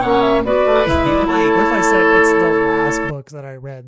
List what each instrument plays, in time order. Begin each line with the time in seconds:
0.00 bassoon A#3, clarinet C#4, oboe C#5, flute F#5
0.20 flute E5
0.44 bassoon B3, clarinet F#4, oboe B4, flute D5
0.65 bassoon A3
0.85 bassoon G#3, clarinet E4, flute E5
1.05 flute D5
1.27 bassoon A3, oboe A4, flute C#5